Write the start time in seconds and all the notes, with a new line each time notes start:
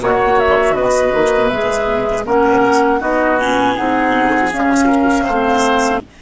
0.00 A#3 F#4 C#5 F#5
0.39 E5
0.73 B3 B4 D#5
1.13 A#3
1.48 G#3 G#4 E5
2.25 A#3 C#4 A#4 F#5
2.99 B3 D#4 F#4 D#5
3.39 C#4 G#5
3.74 C4 D#4 G#4 F#5
4.52 C#4 F5
4.86 A#4
5.25 A3 C4 C5